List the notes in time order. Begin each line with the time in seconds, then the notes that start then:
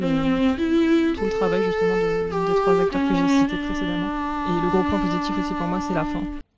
0.01 C4
0.58 E4
1.17 A4
2.31 G4
2.91 C#4
3.48 D4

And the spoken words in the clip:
le, travail justement de, des trois acteurs que j'ai cités précédemment. Et le gros point positif aussi pour moi, c'est la fin